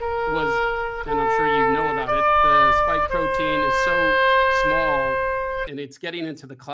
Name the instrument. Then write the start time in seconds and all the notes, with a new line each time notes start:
oboe
0.00 A#4
1.06 A4
2.06 D5
3.09 C5